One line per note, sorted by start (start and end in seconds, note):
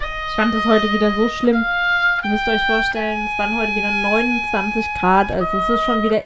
0.00 1.47 D#5
1.52 2.23 F5
2.23 2.94 G5
2.94 5.35 G#5
5.39 6.13 D#5